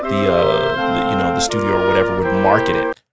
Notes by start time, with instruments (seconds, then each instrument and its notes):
0.00 bassoon C4, clarinet G4, oboe C5, flute E5
0.38 bassoon A#3
0.74 bassoon A3, clarinet C4, flute F5
1.47 bassoon A#3, clarinet F4, oboe A#4, flute D5
2.20 clarinet E4, oboe G4, flute C5